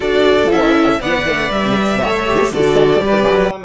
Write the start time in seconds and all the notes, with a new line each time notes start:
0.00 D4 F#4 A4 D5
0.50 C#4 E4 E5
1.00 B3 B4 D5 F#5
1.25 A3
1.50 G3 E5
2.01 A3 A4 C#5
2.26 G4
2.51 D3 F#4 A4 D5
2.99 G3 G4 B4
3.29 F#3